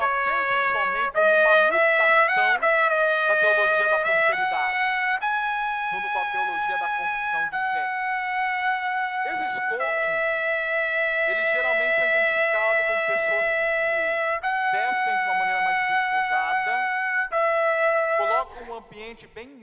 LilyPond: \new Staff \with { instrumentName = "trumpet" } { \time 4/4 \tempo 4 = 104 cis''2 dis''4 e''4 | fis''8 e''8 dis''2 e''8 fis''8~ | fis''4 gis''2.~ | gis''4 fis''2.~ |
fis''4 e''2.~ | e''1~ | e''4 fis''2.~ | fis''2 e''2 | }